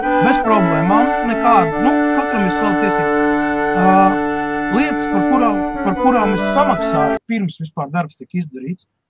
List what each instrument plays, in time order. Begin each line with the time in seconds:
0.00 bassoon B3, clarinet D4, oboe B4, flute G5
0.43 bassoon C#4, clarinet E4, oboe A4, flute E5
0.85 clarinet D4, bassoon D4, flute F#5
1.26 bassoon A3, clarinet C#4, flute E5
1.69 bassoon D4, clarinet D4, flute F#5
2.53 bassoon D3
5.09 bassoon D4
5.73 bassoon C#4
5.95 bassoon B3, oboe B4
6.16 bassoon A3
6.35 bassoon G3, flute E5
6.76 bassoon A3, clarinet C#4, oboe A4
6.98 oboe G4